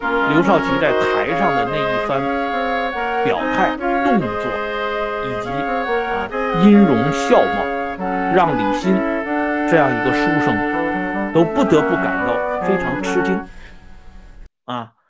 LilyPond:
<<
  \new Staff \with { instrumentName = "flute" } { \time 4/4 \tempo 4 = 143 ais'4 cis''4 dis''4 f''4 | dis''4 f''2 fis''4 | gis''4 f''4 dis''2~ | dis''4 f''4 fis''4 gis''8 fis''8 |
f''2. fis''4 | gis''4 e''4 fis''2~ | fis''2. e''4~ | e''4 d''4. cis''16 b'16 a'4 | }
  \new Staff \with { instrumentName = "oboe" } { \time 4/4 f'4 ais'4 c''4 cis''4 | c''4 cis''2. | dis''4 cis''4 c''2~ | c''4 cis''2 dis''4 |
cis''2. a'4 | b'4 a'2.~ | a'2.~ a'8. g'16 | fis'2 gis'4 fis'4 | }
  \new Staff \with { instrumentName = "clarinet" } { \time 4/4 cis'2 fis'4 gis'4~ | gis'2. ais'4 | dis'4 f'8 fis'8 gis'2~ | gis'2 ais'4 gis'4~ |
gis'2. cis'4 | d'4 e'4 d'2~ | d'2.~ d'8 cis'8~ | cis'4. b4 cis'16 d'16 cis'4 | }
  \new Staff \with { instrumentName = "bassoon" } { \time 4/4 ais8 gis8 fis8 f8 dis4 cis4 | gis4 cis'4 c'4 ais4 | c'4 cis'4 gis2~ | gis4 cis'8 c'8 ais4 c'4 |
cis'2 cis4 fis4 | b4 cis'4 d'2 | d4. e8 fis8 g8 a4 | ais8 fis8 b4 f4 fis4 | }
>>